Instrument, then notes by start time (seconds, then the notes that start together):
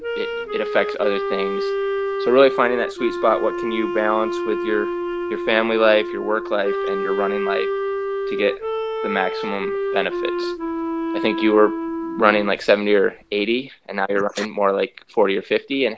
clarinet
0.00 A#4
0.46 G#4
0.97 G4
2.96 F4
6.62 G4
8.59 A4
9.58 G4
10.07 F4
10.56 E4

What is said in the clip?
It it affects other things. So really finding that sweet spot, what can you balance with your your family life, your work life, and your running life to get the maximum benefits. I think you were running like 70 or 80 and now you're running more like 40 or 50 and